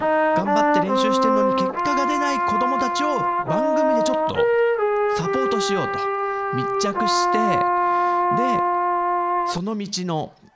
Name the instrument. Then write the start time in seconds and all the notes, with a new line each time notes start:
trombone
0.00 D#4
0.45 D4
0.87 C4
1.74 F4
3.46 D#4
4.35 A#4
4.78 G#4
5.22 G4
6.94 F4